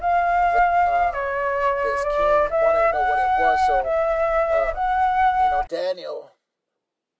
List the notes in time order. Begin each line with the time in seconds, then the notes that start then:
0.00 F5
1.13 C#5
2.03 D5
2.50 E5
2.92 F#5
3.83 E5
4.74 F#5